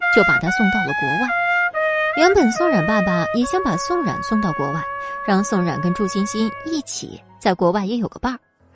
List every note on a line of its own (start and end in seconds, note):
0.00 0.43 F5
0.45 0.88 F#5
0.88 1.28 G#5
1.28 1.70 F5
1.73 2.12 D#5
2.12 2.34 F5
2.37 2.55 F#5
2.55 3.41 D#5
3.41 6.84 C#5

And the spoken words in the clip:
就把他送到了国外。原本宋冉爸爸也想把宋冉送到国外，让宋冉跟祝欣欣一起在国外也有个伴儿。